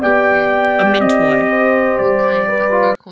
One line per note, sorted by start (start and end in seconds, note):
0.00 1.00 B3
0.00 2.70 G4
0.00 1.48 D5
0.00 1.00 G5
1.00 1.98 C4
1.00 1.97 D#5
1.49 2.47 C5
1.97 2.95 G3
1.97 2.95 D5
2.48 2.95 B4
2.70 2.95 F4